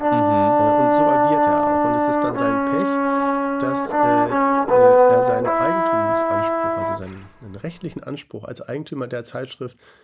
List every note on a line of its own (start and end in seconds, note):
0.00 2.33 D4
2.33 3.89 C#4
3.90 4.28 D4
4.28 4.67 C#4
4.69 5.45 B3
5.45 7.01 E4